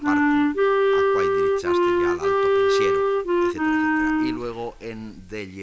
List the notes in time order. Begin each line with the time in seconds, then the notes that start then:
0.00 D4
0.54 G4
1.62 F4
2.20 G4
3.25 F4
3.54 D#4